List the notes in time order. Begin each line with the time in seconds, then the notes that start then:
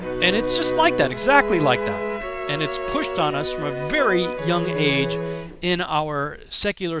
0.00 B2 D#4 F#4 B4
1.08 G#3 G#4 E5
1.15 B4
2.20 A#3 F#4 C#5
3.29 B3 B4 D#5
4.37 E3 G#4 C#5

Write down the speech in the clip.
And it's just like that, exactly like that. And it's pushed on us from a very young age in our secular